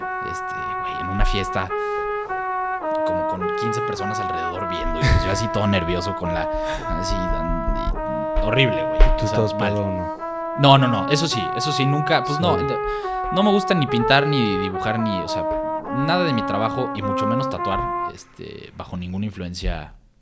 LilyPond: \new Staff \with { instrumentName = "trombone" } { \time 4/4 \tempo 4 = 106 fis'2. gis'4 | fis'4 dis'4 gis'4 fis'4 | e'2. dis'4 | e'2 dis'2~ |
dis'2 e'4 cis'4 | fis'2 gis'4 fis'4~ | fis'8 gis'16 a'16 gis'4 fis'8 e'8 dis'4 | cis'2 c'4 f'4 | }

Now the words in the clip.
este, güey, en una fiesta como con 15 personas alrededor viendo. Y pues yo así todo nervioso con la. Así, horrible, güey. ¿Tú estás mal o no? No, no, no. Eso sí, eso sí, nunca. Pues no. No me gusta ni pintar, ni dibujar, ni. O sea, nada de mi trabajo y mucho menos tatuar, este, bajo ninguna influencia